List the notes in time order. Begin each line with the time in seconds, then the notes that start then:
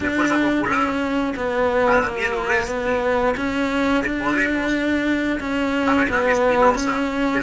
0.00 D4
0.66 C#4
1.36 B3
2.03 A#3
2.67 B3
3.36 C#4
4.04 D4
5.39 C#4
6.09 B3
6.74 C#4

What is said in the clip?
de Fuerza Popular, a Daniel Urresti de Podemos, a Renán Espinosa de